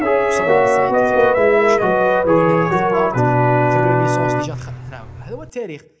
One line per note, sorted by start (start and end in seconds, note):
0.00 0.45 C#4
0.00 0.48 G#4
0.00 0.92 C#5
0.00 0.90 E5
0.46 0.89 A#3
0.46 1.36 F#4
0.89 1.11 B3
0.89 1.59 B4
0.89 1.34 D#5
1.15 1.36 A#3
1.34 1.81 G#3
1.34 1.81 E4
1.34 1.78 E5
1.59 1.80 A#4
1.78 2.24 F#3
1.78 2.25 F#4
1.78 2.70 B4
1.78 2.23 D#5
2.24 2.69 E3
2.24 2.70 G#4
2.24 3.13 C#5
2.70 3.14 F#3
2.70 2.92 F#4
2.70 3.12 A#4
2.92 3.14 E4
3.12 4.49 B2
3.12 4.50 D4
3.12 4.47 F#4
3.12 4.47 B4